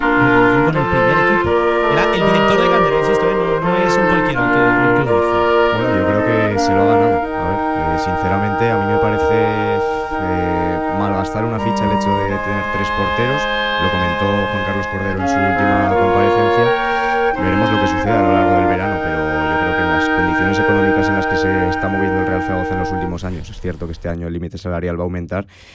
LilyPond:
<<
  \new Staff \with { instrumentName = "flute" } { \time 4/4 \tempo 4 = 83 ais'4 c''4 d''4 dis''8 d''8 | c''2 ais'4 d''4 | dis''4 f''4 g''2~ | g''1 |
ais''4 gis''2.~ | gis''4 f''2 g''4 | gis''4 f''4 g''2~ | g''1 | }
  \new Staff \with { instrumentName = "oboe" } { \time 4/4 f'4 a'4 ais'2~ | ais'4 a'4 f'4 ais'4~ | ais'8 a'8 ais'2.~ | ais'1~ |
ais'4 c''2.~ | c''4 gis'4 cis''2 | c''4 ais'2.~ | ais'1 | }
  \new Staff \with { instrumentName = "clarinet" } { \time 4/4 d'4 f'2 g'4~ | g'4 f'8 dis'8 d'4 f'4 | dis'4 d'4 dis'2~ | dis'1~ |
dis'1~ | dis'4 cis'8 dis'8 f'4 ais'4 | dis'4 f'4 dis'2~ | dis'1 | }
  \new Staff \with { instrumentName = "bassoon" } { \time 4/4 ais4 f4 ais8 a8 g8 f8 | dis4 f4 ais,4 ais4 | c'4 ais4 dis'2 | dis2 dis'2 |
g4 gis2.~ | gis4 cis'8 c'8 ais2 | c'4 d'4 dis'2 | dis1 | }
>>